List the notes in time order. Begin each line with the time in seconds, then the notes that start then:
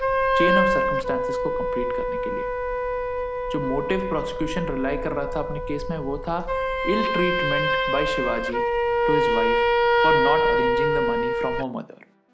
0.00 C5
1.03 B4
6.47 C5
8.53 A#4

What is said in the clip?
चेन ऑफ़ सर्कमस्टांसिस को कंप्लीट करने के लिए। जो मोटिव प्रोसिक्यूशन रिलाई कर रहा था अपने केस में वो था ill treatment by Shivaji to his wife for not arranging the money from home mother